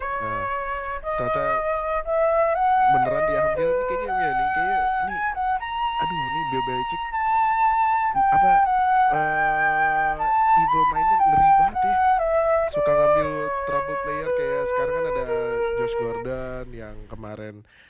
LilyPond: \new Staff \with { instrumentName = "flute" } { \time 4/4 \tempo 4 = 118 cis''2 dis''2 | e''4 fis''4 dis''4 b'4 | fis''2 gis''8 fis''8 ais''4~ | ais''2 a''2 |
g''4 fis''4 g''2 | a''4 b''8 a''8 g''4 fis''4 | e''4 d''4 cis''2 | b'2 ais'2 | }